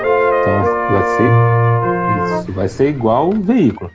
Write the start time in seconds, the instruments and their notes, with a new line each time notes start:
0.00 tuba A3, trombone F4, horn C5, trumpet F5
0.31 trumpet D#5
0.60 tuba A#3, horn A#4, trumpet D5
1.26 tuba A#2
1.81 tuba F3, trumpet C5
2.14 horn A4
2.29 trombone D#4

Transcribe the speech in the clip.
Então vai ser isso, vai ser igual o veículo.